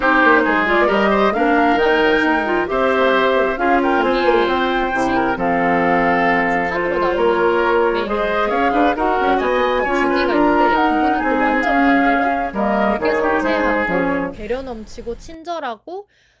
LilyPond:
<<
  \new Staff \with { instrumentName = "flute" } { \time 4/4 \tempo 4 = 134 c''4. d''8 dis''4 f''4 | g''2 e''2 | f''8 g''8 gis''4 g''2 | f''2. c''4 |
cis''2 dis''4 f''4 | fis''4 gis''2 ais''4 | fis''4 gis''4 f''2 | dis''4 cis''4 c''4 cis''4 | }
  \new Staff \with { instrumentName = "oboe" } { \time 4/4 g'4 gis'4 ais'8 c''8 ais'4~ | ais'2 c''2 | gis'8 ais'8 c''2~ c''8 ais'8 | a'1 |
ais'2 c''4 cis''8 b'8 | ais'4 dis''4 cis''8 b'8 ais'4~ | ais'4 gis'2. | ais'4 gis'8 g'8 gis'2 | }
  \new Staff \with { instrumentName = "clarinet" } { \time 4/4 dis'4. f'8 g'4 d'4 | dis'4. f'8 g'2 | f'2. e'4 | c'2. f'4~ |
f'2 gis'2 | fis'2 f'2 | dis'2 cis'2 | ais4 dis'2 cis'4 | }
  \new Staff \with { instrumentName = "bassoon" } { \time 4/4 c'8 ais8 gis4 g4 ais4 | dis4 dis'4 c'2 | cis'4 c'8 ais8 c'4 c4 | f1 |
ais2 gis4 cis'8 d'8 | dis'8 cis'8 b4 cis'4 d'4 | dis'4 c'4 cis'2 | g4 dis4 gis4 f4 | }
>>